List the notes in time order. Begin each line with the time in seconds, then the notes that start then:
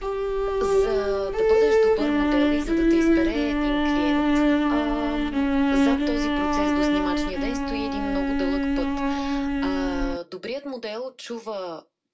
0.01 G4
1.33 A4
1.98 D4
2.67 E4
3.33 D4
5.32 C#4
5.98 D4
7.34 C#4